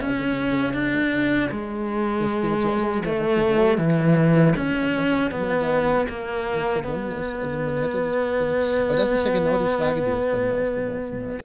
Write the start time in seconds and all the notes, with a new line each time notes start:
0.00 C#4
0.73 D4
1.51 G#3
3.04 A3
3.77 E3
4.56 C#4
5.31 B3
6.09 A#3
6.83 B3